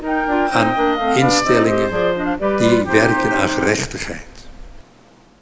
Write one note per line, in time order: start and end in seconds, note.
0.00 0.23 D#4
0.00 0.27 D#4
0.00 0.50 A#4
0.00 0.95 G5
0.27 0.50 D4
0.27 0.49 F4
0.49 0.75 C4
0.49 0.72 D#4
0.49 1.21 D#5
0.75 0.98 A#3
0.75 0.98 D4
0.95 1.19 A3
0.95 1.19 C4
0.95 1.41 F5
1.19 1.43 B3
1.19 1.43 D4
1.19 1.66 D5
1.43 1.91 C4
1.43 1.67 D#4
1.43 1.89 D#5
1.66 1.90 G4
1.66 2.36 C5
1.90 2.38 F3
1.90 2.13 G#4
1.90 2.14 D5
2.15 2.39 D4
2.15 2.24 D#5
2.24 2.36 F5
2.39 2.86 G3
2.39 2.61 G4
2.39 2.84 B4
2.39 2.86 D5
2.61 2.85 F4
2.84 3.79 C3
2.84 3.79 D#4
2.84 3.78 G4
2.84 3.81 C5